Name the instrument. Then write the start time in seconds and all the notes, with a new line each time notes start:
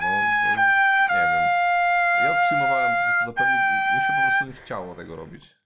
trumpet
0.00 G#5
0.56 G5
1.09 F5
3.36 G5